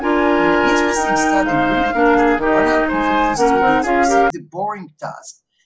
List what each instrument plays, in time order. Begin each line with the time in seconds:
0.00 bassoon D4, clarinet F4, oboe A#4, flute G#5
0.95 bassoon D#4, clarinet D#4, flute G5
1.43 bassoon G#3, oboe C5, flute F5
1.93 bassoon A#3, clarinet D4, oboe A#4
2.17 oboe G#4
2.37 bassoon D#3, clarinet D#4, oboe G4, flute D#5
2.87 bassoon G#3, oboe C5, flute G#5
3.36 bassoon A#3, clarinet C#4, oboe A#4, flute F#5
3.60 bassoon C4, clarinet D#4
3.82 bassoon C#4, clarinet F4, oboe G#4, flute F5
4.07 clarinet G4, oboe A#4